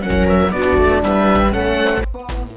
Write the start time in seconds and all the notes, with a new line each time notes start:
0.00 F#3 C#4 A#4 F#5
0.28 E5
0.51 B3 D4 F#4 D5
0.77 A3
1.02 G3 B4 E5
1.49 A3 C#4 A4 F#5